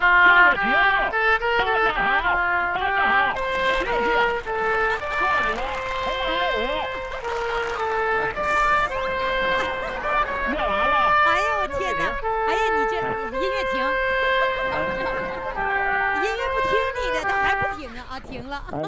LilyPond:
\new Staff \with { instrumentName = "oboe" } { \time 4/4 \tempo 4 = 108 f'4 g'4 a'8 ais'8 a'8 g'8 | f'4 g'4 c''4 ais'4 | a'4 d''4 c''2~ | c''4 ais'4 a'4 d''4 |
c''2 d''8 cis''8 d''4~ | d''4 cis''4 a'2 | c''1 | g'4. c''4 b'8 g'4 | }